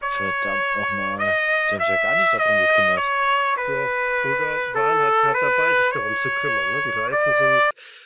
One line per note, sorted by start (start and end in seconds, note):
0.01 1.18 C#5
1.18 1.77 D#5
1.79 2.38 E5
2.38 2.96 D#5
2.96 3.56 C#5
3.56 4.74 B4
4.74 5.33 A4
5.33 5.91 B4
5.91 7.10 C#5
7.11 7.71 D5